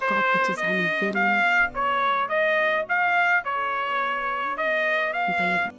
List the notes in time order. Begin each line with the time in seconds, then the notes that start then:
0.01 C5
0.56 D#5
1.14 F5
1.74 C#5
2.28 D#5
2.89 F5
3.44 C#5
4.57 D#5
5.13 F5